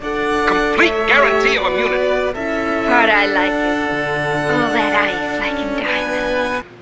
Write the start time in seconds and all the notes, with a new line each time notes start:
0.00 D4 A4 D5 F#5
0.77 A3 C#5 E5
1.18 G4
1.56 B3 F#4 B4 D5
2.33 C#4 E4 A4 E5
3.10 D4 F#5
3.91 D3
4.68 D4
5.45 C#4
5.85 B3 B4 G#5